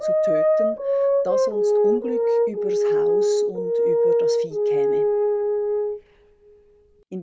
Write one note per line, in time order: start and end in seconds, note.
0.00 0.75 D#5
0.76 1.26 C#5
1.27 1.50 C5
1.50 2.00 G#4
2.02 2.52 A#4
2.53 3.53 G#4
3.54 4.50 A#4
4.50 6.00 G#4